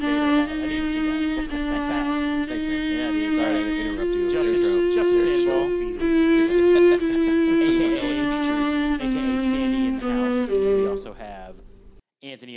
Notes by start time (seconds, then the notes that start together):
0.00 D4
0.47 D#4
1.50 D4
2.47 D#4
3.97 F4
6.00 E4
6.49 F4
6.99 E4
8.00 D4
8.99 C4
10.01 B3
10.48 G3